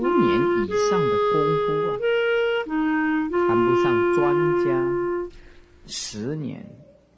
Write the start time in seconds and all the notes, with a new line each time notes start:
0.00 F4
0.67 G#4
1.99 A#4
2.66 D#4
3.29 F4